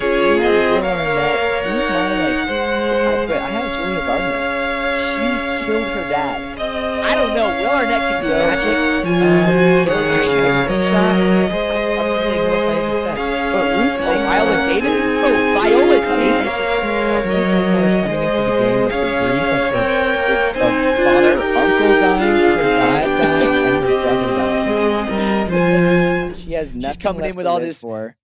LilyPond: <<
  \new Staff \with { instrumentName = "violin" } { \time 4/4 \tempo 4 = 73 cis''8 dis''8 f''4 fis''2 | f''1 | dis''4 f''4 fis''4 gis''4 | fis''8 f''8 dis''2. |
f''4 fis''4 gis''4 f''4~ | f''4 dis''2 f''4 | g''4 gis''4 g''4 f''4 | g''4 dis''2 gis''4 | }
  \new Staff \with { instrumentName = "violin" } { \time 4/4 gis'4 cis''2 c''4 | cis''1 | dis''4 cis''2~ cis''8 c''8 | cis''2 c''2 |
cis''2 gis'2 | cis''2 c''4 cis''4~ | cis''4 c''4 ais'4 gis'4 | g'2 gis'8 ais'8 c''4 | }
  \new Staff \with { instrumentName = "viola" } { \time 4/4 f'4 ais'2 gis'4~ | gis'1~ | gis'2 cis'8 dis'8 f'8 fis'8 | gis'4 ais'4 gis'2~ |
gis'4 cis'4 dis'4 f'8 dis'8 | ais'2 gis'2 | ais'4 dis'8 f'8 g'4 f'8 dis'8 | d'4 c'2 f'4 | }
  \new Staff \with { instrumentName = "cello" } { \time 4/4 cis'8 c'8 ais4 dis'4 gis4 | cis'1 | c'4 cis'4 ais4 f4 | dis8 cis8 fis4 gis2 |
cis'4 ais4 c'4 cis'8 c'8 | ais8 gis8 fis4 gis4 cis'4 | c'8 ais8 c'8 d'8 dis'4 d'8 c'8 | b4 c'4 gis8 g8 f4 | }
>>